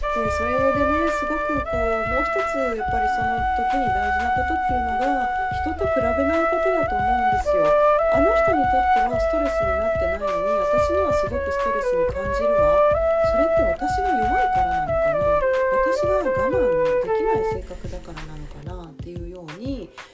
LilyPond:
\new Staff \with { instrumentName = "flute" } { \time 4/4 \tempo 4 = 109 d''2. e''4~ | e''4 fis''2.~ | fis''2~ fis''8 e''4.~ | e''8 fis''4 d''4 e''4 fis''8~ |
fis''8 e''2 d''4.~ | d''8 cis''4 b'8 cis''8 d''4 e''8~ | e''4 fis''2 e''8 d''8 | c''4 d''8 c''8 b'4 a'4 | }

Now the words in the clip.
でそれでねすごくこうもう一つやっぱりその時に大事なことっていうのが人と比べないことだと思うんですよ。あの人にとってはストレスになってないのに私にはすごくストレスに感じるわ。それって私が弱いからなのかな私が我慢できない性格だからなのかなっていうように